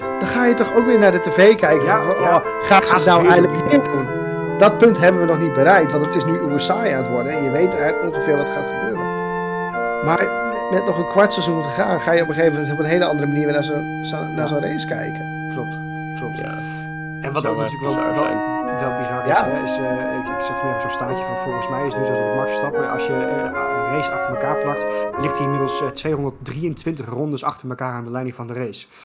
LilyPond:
<<
  \new Staff \with { instrumentName = "trumpet" } { \time 4/4 \tempo 4 = 74 c''2 d''4 c''8 b'8~ | b'2 a'2 | f''2 g''4 a''4 | f''4 ais''2 g''4~ |
g''1~ | g''4. ais''4. gis''4~ | gis''2 ais''4 gis''4 | fis''4 f''4 dis''4 cis''4 | }
  \new Staff \with { instrumentName = "horn" } { \time 4/4 g'4 a'4 b'4 a'4~ | a'4 gis'4 a'2~ | a'4 ais'2 a'4 | d''2. ais'4~ |
ais'1~ | ais'2 dis''2~ | dis''4 cis''2 c''4 | ais'4 gis'8 cis''4 c''8 gis'4 | }
  \new Staff \with { instrumentName = "trombone" } { \time 4/4 e'2 f'4 e'4 | f'4 e'8 d'8 c'2~ | c'4 d'4 e'4 f'4~ | f'2. dis'4~ |
dis'1~ | dis'2 fis'2 | dis'4 f'4 fis'8 f'8 dis'4 | cis'8 dis'8 f'8. fis'16 gis'8 dis'8 f'4 | }
  \new Staff \with { instrumentName = "tuba" } { \time 4/4 c'4 a4 gis4 a4 | d4 e4 f2~ | f4 ais8 a8 g4 f4 | ais2. dis4~ |
dis1~ | dis2 dis'4 b4 | c'4 cis'4 fis4 gis4 | ais8 c'8 cis'4 gis4 cis'4 | }
>>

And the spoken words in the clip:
Dan ga je toch ook weer naar de tv kijken. Ja, van, ja. oh, gaan ze het nou het weer doen, weer doen? Dat punt hebben we nog niet bereikt. Want het is nu USA aan het worden. En je weet eigenlijk ongeveer wat er gaat gebeuren. Maar met, met nog een kwart seizoen te gaan. Ga je op een gegeven moment op een hele andere manier weer naar zo'n zo, naar Ja. zo'n race kijken. Klopt, klopt. Ja, En wat ook echt natuurlijk wel, bizar wel, bizar Ja. is, hè, is eh, ik, ik zag vanmiddag zo'n staatje van volgens mij is nu zo dat het Max Verstappen, als je eh, race achter elkaar plakt, ligt hij inmiddels eh, 223 rondes achter elkaar aan de leiding van de race.